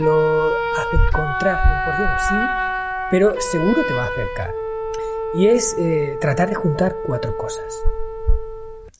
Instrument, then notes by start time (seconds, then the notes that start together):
oboe
0.00 A#4
1.11 F#4
3.35 B4
4.45 A4